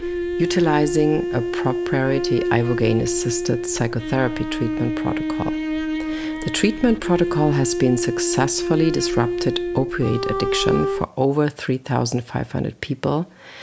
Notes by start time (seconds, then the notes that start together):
0.00 F4
3.97 D#4
7.02 F4
10.01 G4